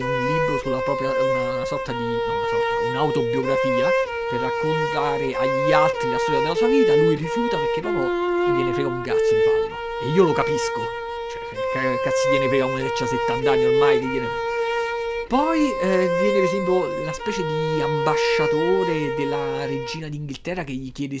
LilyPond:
\new Staff \with { instrumentName = "violin" } { \time 4/4 \tempo 4 = 96 b'4 c''2 ais'4~ | ais'4. c''4 ais'4.~ | ais'8 c''4 ais'4 a'4 ais'8~ | ais'8 f'2 a'4 ais'8~ |
ais'2~ ais'8 c''4.~ | c''8 ais'4 a'4 ais'4.~ | ais'8 c''2. ais'8~ | ais'1 | }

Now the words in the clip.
un libro sulla propria, una, una sorta di, no una sorta, un'autobiografia per raccontare agli altri la storia della sua vita, lui rifiuta perché proprio non gliene frega un cazzo di farlo. E io lo capisco. Cioè, cazzo gliene frega uno che ha 70 anni ormai, che gliene frega. Poi eh, viene per esempio una specie di ambasciatore della regina d'Inghilterra che gli chiede